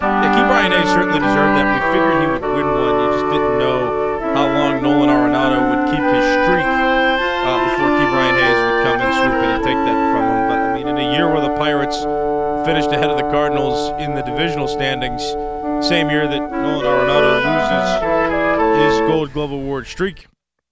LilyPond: <<
  \new Staff \with { instrumentName = "flute" } { \time 4/4 \tempo 4 = 100 g'4 a'4 b'4 cis''4 | d''2. e''4 | fis''2 g''2 | a''2 g''2 |
a''4 g''4 fis''2~ | fis''1~ | fis''1 | d''4 e''4. d''8 cis''4 | }
  \new Staff \with { instrumentName = "oboe" } { \time 4/4 d'2 g'2 | a'1~ | a'2 b'4 c''4~ | c''4 d''2 c''8 ais'8 |
a'1~ | a'1~ | a'1 | b'2 a'8 gis'8 a'4 | }
  \new Staff \with { instrumentName = "clarinet" } { \time 4/4 b4 d'2 e'4 | fis'2. e'4 | d'2. e'4 | f'2. e'4~ |
e'2 d'2~ | d'1~ | d'2.~ d'8 e'8 | fis'4 b4 e'2 | }
  \new Staff \with { instrumentName = "bassoon" } { \time 4/4 g4 fis4 g4 e4 | d2. cis'4 | d'4 c'4 b4 c'4 | f'8 e'8 d'8 c'8 ais4 c'4 |
cis'2 d'2 | d1~ | d2 d'4. cis'8 | b8 a8 gis8 fis8 e4 a4 | }
>>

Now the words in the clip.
Yeah, Ke'Bryan Hayes certainly deserved that. We figured he would win one. You just didn't know how long Nolan Arenado would keep his streak uh, before Ke'Bryan Hayes would come and swoop in and take that from him. But I mean, in a year where the Pirates finished ahead of the Cardinals in the divisional standings, same year that Nolan Arenado loses his Gold Glove Award streak